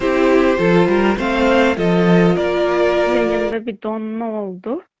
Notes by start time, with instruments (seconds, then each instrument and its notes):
0.00 cello C4, viola E4, violin G4 C5
0.56 cello F3, viola F4, violin A4
0.87 cello G3, violin A#4
1.17 cello A3, viola C4, violin C5 F5
1.76 cello F3, viola F4, violin A4 D#5
2.35 cello A#3, violin A#4 D5